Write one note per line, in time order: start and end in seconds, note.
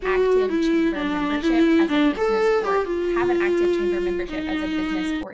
0.02 0.49 F#4
0.49 0.95 E4
0.95 1.42 D4
1.42 1.89 E4
1.89 2.12 D4
2.17 2.64 A4
2.64 2.85 G4
2.85 4.28 F4
4.28 5.23 D#4